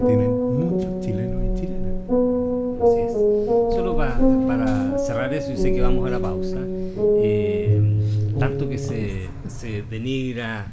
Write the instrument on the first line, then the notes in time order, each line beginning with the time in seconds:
tuba
0.00 B3
0.69 F#3
2.08 B3
2.80 A#3
3.13 G#3
3.47 A#3
4.19 C4
4.88 C#4
5.56 F#3
6.96 G#3
7.65 G#2
8.35 C#3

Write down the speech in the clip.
tienen muchos chilenos y chilenas. Así es. Solo para cerrar eso y sé que vamos a la pausa. Eh, tanto que se, se denigra